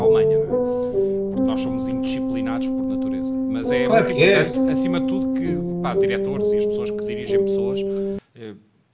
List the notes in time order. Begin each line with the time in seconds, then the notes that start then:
0.00 A3
0.49 B3
0.92 G3
1.35 C4
3.64 B3
4.54 C4
5.46 F3
5.93 G3
6.35 G#3
7.28 G3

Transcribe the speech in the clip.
Alemanha, não é? Porque nós somos indisciplinados por natureza. Mas é claro muito importante, é. acima de tudo, que pá, diretores e as pessoas que dirigem pessoas eh,